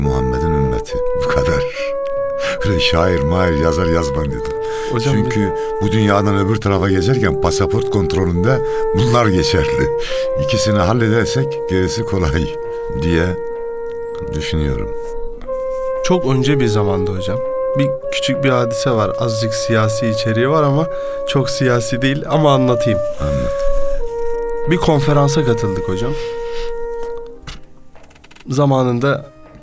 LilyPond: \new Staff \with { instrumentName = "horn" } { \time 4/4 \tempo 4 = 70 a'4 b'4 cis''4 b'4~ | b'4 a'2~ a'8. g'16~ | g'4.~ g'16 a'4 ais'4 c''16~ | c''8. ais'2.~ ais'16~ |
ais'2 c''4 gis'4 | c''4 cis''2.~ | cis''2 d''4 cis''4 | ais'1 | }